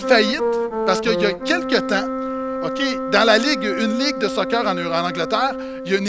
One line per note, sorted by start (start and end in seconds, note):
0.00 0.34 C4
0.37 0.69 A#3
0.69 1.03 A3
1.04 1.38 F3
1.38 6.07 C4